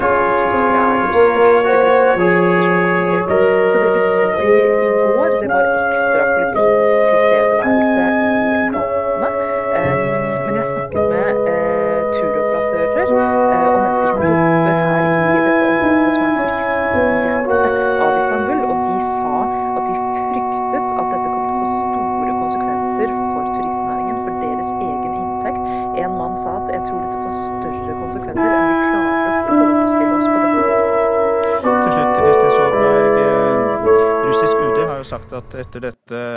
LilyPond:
<<
  \new Staff \with { instrumentName = "trumpet" } { \time 4/4 \tempo 4 = 55 cis''2. dis''4~ | dis''4 f''4 dis''4 gis''4 | e''2 dis''2~ | dis''4 gis''2. |
fis''4 dis''2.~ | dis''1~ | dis''2 gis''4 e''4~ | e''4 d''2 cis''4 | }
  \new Staff \with { instrumentName = "horn" } { \time 4/4 gis'4 ais'8 c''8 cis''2 | c''4 cis''4 c''4 dis''4 | cis''2 b'2~ | b'2. cis''4~ |
cis''4 b'2.~ | b'1~ | b'1 | ais'4 b'2 a'4 | }
  \new Staff \with { instrumentName = "trombone" } { \time 4/4 f'4. fis'8 gis'4 ais'4 | gis'1~ | gis'1 | fis'4 e'2. |
fis'1~ | fis'1~ | fis'2 e'2~ | e'4 fis'4 e'2 | }
  \new Staff \with { instrumentName = "tuba" } { \time 4/4 cis'8 c'8 ais4 f4 fis4 | gis4 cis'4 gis4 c'4 | cis'4 cis4 gis2 | b4 e4 e'8 dis'8 cis'8 b8 |
ais4 b2.~ | b1~ | b2 e'4 d'4 | cis'4 b8 a8 gis4 a4 | }
>>